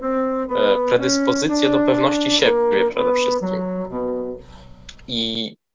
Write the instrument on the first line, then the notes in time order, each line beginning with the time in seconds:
bassoon
0.00 C4
0.47 B3
0.97 C#4
1.47 D4
2.41 A#3
2.95 B3
3.40 F#3
3.88 B2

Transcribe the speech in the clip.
e, predyspozycje do pewności siebie przede wszystkim. I